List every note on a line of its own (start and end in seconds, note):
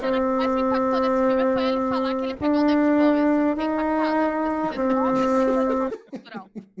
0.00 2.35 C4
2.40 3.56 D4
3.56 4.73 D#4
4.75 5.90 C4